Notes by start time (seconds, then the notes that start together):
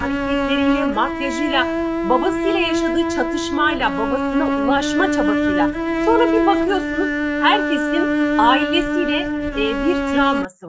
0.00 C#4
0.93 E4
3.82 C#4
4.77 D4
5.73 E4
6.67 D4
9.52 C#4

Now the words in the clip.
hareketleriyle, makyajıyla, babasıyla yaşadığı çatışmayla, babasına ulaşma çabasıyla. Sonra bir bakıyorsunuz herkesin ailesiyle e, bir travması